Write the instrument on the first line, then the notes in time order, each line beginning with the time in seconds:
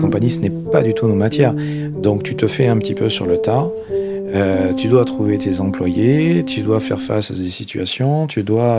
tuba
0.00 E3
0.65 A3
1.29 D3
1.94 F#3
2.58 G3
3.22 A3
3.89 G3
4.51 C4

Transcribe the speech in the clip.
compagnie, ce n'est pas du tout nos matières. Donc tu te fais un petit peu sur le tas. Euh, tu dois trouver tes employés, tu dois faire face à des situations, tu dois...